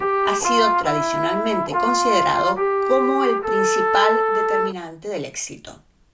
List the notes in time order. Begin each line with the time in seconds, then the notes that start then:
0.00 G4
0.43 F4
0.84 E4
1.73 F4
2.56 G4
3.42 A4